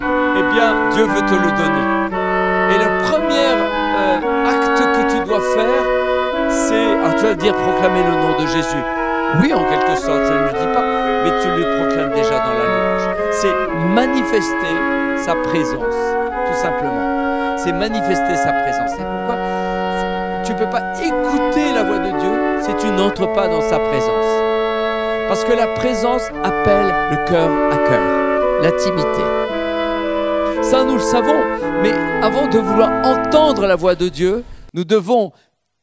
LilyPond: <<
  \new Staff \with { instrumentName = "flute" } { \time 4/4 \tempo 4 = 57 b'4. cis''8 dis''4 e''8 gis''8 | fis''4 dis''4 e''4 fis''4 | gis''4 fis''8 e''8 fis''4 e''4 | dis''4 cis''2 fis''4~ |
fis''4 f''4 fis''2~ | fis''2 e''2~ | e''4 fis''4 d''2 | e''8 d''8 c''4 b'8 a'4. | }
  \new Staff \with { instrumentName = "oboe" } { \time 4/4 fis'4 g'4 a'4 b'4 | cis''4 b'4. ais'8 b'4~ | b'8 ais'8 c''8 cis''8 dis''4. cis''8~ | cis''8 c''8 gis'2 fis'8 gis'8 |
ais'4 gis'4 ais'2 | b'4 a'8 b'8 cis''2~ | cis''4 d''4 a'4 b'4~ | b'4. a'8 gis'4 e'4 | }
  \new Staff \with { instrumentName = "clarinet" } { \time 4/4 d'4. e'8 fis'4 e'8 dis'8 | cis'4 fis'4 e'4 fis'4 | e'4 fis'8 gis'8 a'8 gis'4 a'8~ | a'8 gis'16 fis'16 e'4. dis'8 cis'4~ |
cis'1 | d'8 e'8 fis'8 gis'8 a'2~ | a'2 fis'2 | e'2 d'8 c'4. | }
  \new Staff \with { instrumentName = "bassoon" } { \time 4/4 b8 a8 g4 fis4 gis4 | ais4 b4 cis'4 dis'4 | e'4 dis'8 cis'8 c'4 cis'8 a8 | fis8 gis8 cis4 cis'8 b8 ais8 b8 |
cis'4 cis4 fis2 | b8 cis'8 d'4 a2~ | a4 d4 d'8 cis'8 b8 a8 | gis4 a4 e4 a,4 | }
>>